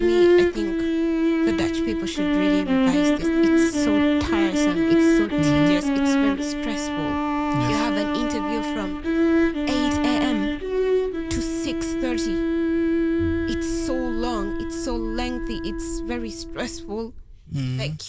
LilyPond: \new Staff \with { instrumentName = "viola" } { \time 4/4 \tempo 4 = 113 f'4 e'2. | d'4 c'8 d'8 e'4 d'4 | e'8 d'8 e'4 d'4 cis'4 | d'1~ |
d'4 e'4 d'2 | fis'4 e'2.~ | e'1~ | e'1 | }